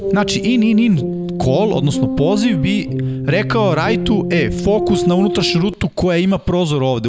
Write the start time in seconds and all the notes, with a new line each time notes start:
0.00 G3
0.97 F3
1.92 C4
2.88 C3
3.84 F3
4.75 F4